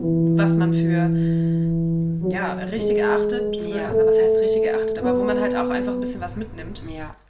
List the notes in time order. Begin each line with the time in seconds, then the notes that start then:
0.00 E3
2.21 F#3
2.78 G#3
3.89 A3
5.01 B3